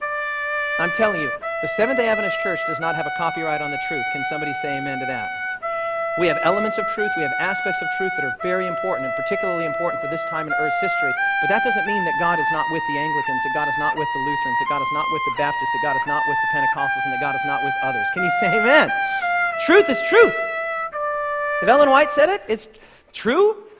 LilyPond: \new Staff \with { instrumentName = "trumpet" } { \time 4/4 \tempo 4 = 86 d''2 e''2 | fis''1 | e''2 fis''2 | e''2. f''4 |
g''4 a''4 ais''4 a''4 | ais''4 c'''4 ais''4 a''4 | g''2 f''4 g''8 f''8 | e''2 d''2 | }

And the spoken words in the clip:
I'm telling you, the Seventh day Adventist Church does not have a copyright on the truth. Can somebody say amen to that? We have elements of truth, we have aspects of truth that are very important and particularly important for this time in Earth's history. But that doesn't mean that God is not with the Anglicans, that God is not with the Lutherans, that God is not with the Baptists, that God is not with the Pentecostals, and that God is not with others. Can you say amen? Truth is truth. If Ellen White said it, it's true.